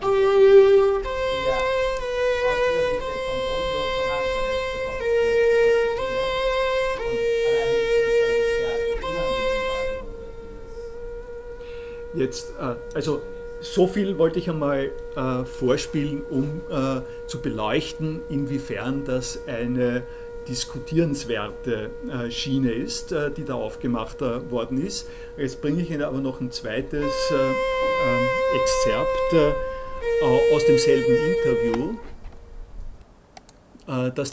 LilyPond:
\new Staff \with { instrumentName = "viola" } { \time 4/4 \tempo 4 = 60 g'4 c''4 b'4 c''4~ | c''4 ais'4 c''4 ais'4~ | ais'4 c''4 ais'2~ | ais'1~ |
ais'1~ | ais'1~ | ais'2. c''4~ | c''2 ais'2 | }